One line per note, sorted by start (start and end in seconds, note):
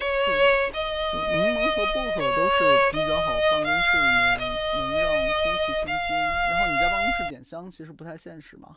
0.00 0.71 C#5
0.73 2.19 D#5
2.19 2.92 C#5
2.93 3.64 D#5
3.64 4.37 F5
4.38 5.85 D#5
5.87 7.30 F5